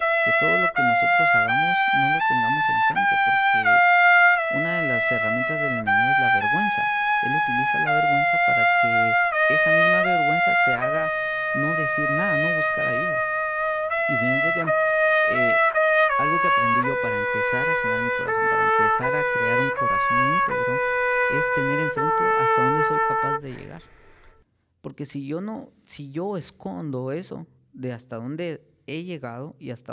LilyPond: \new Staff \with { instrumentName = "trumpet" } { \time 4/4 \tempo 4 = 82 e''4 f''4 g''4 a''4 | g''4 f''4 e''2 | g''8. gis''2 f''4~ f''16~ | f''8. dis''4 f''4 dis''4~ dis''16~ |
dis''2. e''4 | dis''4 e''8 dis''8 cis''4 b'4~ | b'4 a'4 b'4 cis''4 | b'2 a'2 | }